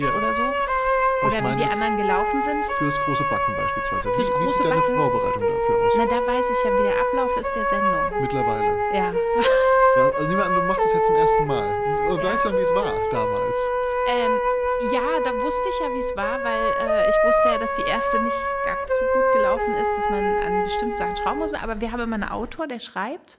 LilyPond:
\new Staff \with { instrumentName = "flute" } { \time 4/4 \tempo 4 = 89 cis''4 c''4 gis'2 | cis''2 b'2 | ais'4 b'2 cis''4 | gis'4. ais'8 c''4 cis''4 |
a'4 gis'4 cis''8 b'8 a'8 b'8~ | b'1 | cis''4 dis''4 cis''2 | c''4 gis'2. | }